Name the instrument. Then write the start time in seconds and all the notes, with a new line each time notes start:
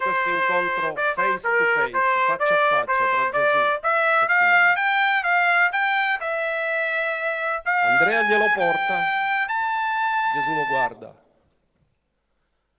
trumpet
0.00 C5
0.96 D5
1.16 C5
1.44 A#4
1.93 C5
2.39 D5
2.87 C5
3.32 D5
3.83 E5
4.28 F5
4.76 G5
5.23 F5
5.72 G5
6.20 E5
7.65 F5
8.10 G#5
8.58 G5
9.48 A5